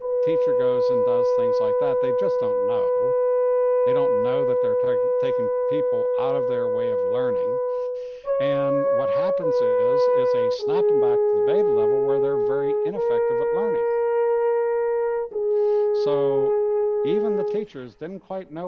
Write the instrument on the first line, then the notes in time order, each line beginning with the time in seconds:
horn
0.00 B4
8.24 C#5
9.41 B4
10.59 G#4
12.94 A#4
15.32 G#4